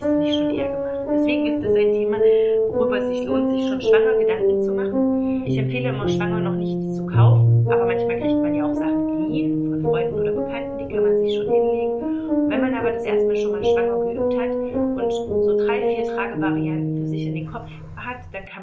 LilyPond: \new Staff \with { instrumentName = "tuba" } { \time 4/4 \tempo 4 = 110 d'4 cis'4 d'4 gis4 | a4 b4 c'4 a4 | g4 c'4 c4 f4~ | f4 ais,4 ais4 d'4 |
dis'4 dis4 ais8 gis8 cis'4 | gis4 ais4 dis'8 d'8 c'8 ais8 | gis4 ais4 b4 c'8 ais8 | gis4 ais4 dis2 | }